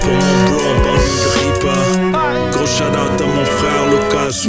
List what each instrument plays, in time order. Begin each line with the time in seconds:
0.00 cello F#3, viola F#4, violin A#4 C#5
0.52 cello G#3, violin B4
1.07 cello A#3, violin C#5
1.64 cello F#3
2.14 cello B3, violin B4 D#5
2.66 cello A#3
3.21 cello G#3, viola G#4, violin E5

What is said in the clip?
pour mon bro en banlieue de Ripa. Gros shout out à mon frère Lucas